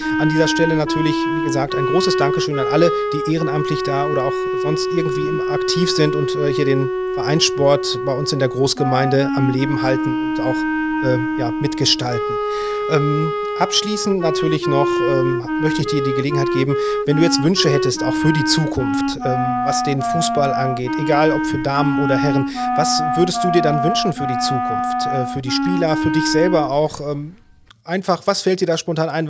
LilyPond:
\new Staff \with { instrumentName = "clarinet" } { \time 4/4 \tempo 4 = 72 dis'4 e'4 fis'4 gis'4 | fis'1~ | fis'2~ fis'8 b8 cis'8 dis'8~ | dis'2~ dis'8 gis'4.~ |
gis'4 fis'8 f'4 dis'8 gis'8 f'8 | gis'8 cis'8 fis'8 dis'4 cis'8 b4 | ais4 dis'4 cis'4 b4 | ais4 b4. cis'8 dis'4 | }